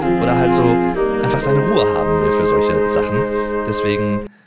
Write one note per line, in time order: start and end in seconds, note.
0.00 0.94 F3
0.00 0.95 C4
0.00 0.95 F4
0.00 0.94 G#4
0.94 1.41 G3
0.94 1.42 A#3
0.94 4.25 D#4
0.94 1.41 A#4
1.41 4.25 G#3
1.41 4.27 G#3
1.41 4.25 C5